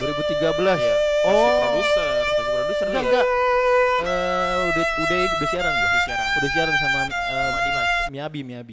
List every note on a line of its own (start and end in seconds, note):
0.00 3.02 D5
3.02 4.04 B4
4.05 5.58 E5
5.59 6.08 F5
6.08 7.10 G5
7.10 8.09 F5